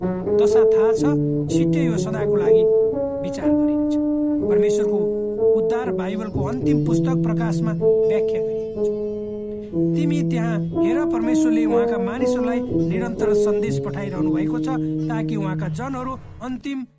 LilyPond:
\new Staff \with { instrumentName = "tuba" } { \time 4/4 \tempo 4 = 123 fis8 gis8 a4 d4 e4 | fis8 gis8 a4 cis'4 d'4~ | d'4 gis2 a4 | fis4 cis8 d8 e2 |
a2 gis2 | e2 e'4 dis'4 | ais4 b4 e8 fis8 gis4 | cis4 dis2. | }